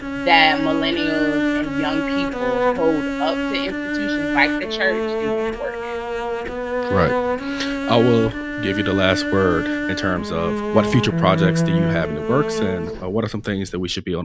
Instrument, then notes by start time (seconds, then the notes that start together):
cello
0.00 C#4
0.95 D4
1.64 C#4
2.32 B3
2.76 C#4
3.70 D4
4.62 A3
5.53 A#3
6.48 B3
7.38 C#4
8.32 D4
10.17 G#3
11.10 E3
12.01 A3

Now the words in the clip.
that millennials and young people hold up to institutions like the church is important. Right. I will give you the last word in terms of what future projects do you have in the works and uh, what are some things that we should be on